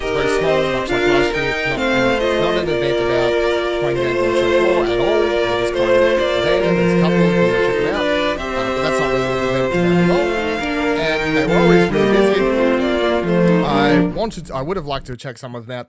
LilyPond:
<<
  \new Staff \with { instrumentName = "violin" } { \time 4/4 \tempo 4 = 136 dis''2 f''4 g''4 | f''4 dis''4 d''2~ | d''4 c''2 d''4~ | d''4 c''4 d''4 c''4~ |
c''2 d''4 e''4~ | e''2 f''2~ | f''4 g''4 f''4 dis''8 d''8 | c''4 d''4 c''4 ais'4 | }
  \new Staff \with { instrumentName = "violin" } { \time 4/4 ais'4 c''4 ais'2 | c''2 ais'2~ | ais'4 c''2 ais'4~ | ais'4 c''4. ais'4. |
a'2 b'4 c''4~ | c''1 | ais'2 a'4 g'4~ | g'8 f'2 dis'8 d'4 | }
  \new Staff \with { instrumentName = "viola" } { \time 4/4 g'2 f'4 dis'4 | c'4 f'2.~ | f'1~ | f'1~ |
f'2. g'4~ | g'2 f'4. dis'8 | d'4 dis'4 f'4 ais4 | c'4. ais8 a4 ais8 d'8 | }
  \new Staff \with { instrumentName = "cello" } { \time 4/4 dis'8 d'8 c'4 d'4 dis'4 | a2 ais2~ | ais4 a2 ais4~ | ais4 a4 ais4 f4~ |
f4 f'8 dis'8 d'4 c'4~ | c'4 c4 f4 a4 | ais4 dis4 f4 g4 | a4 ais4 f4 g8 f8 | }
>>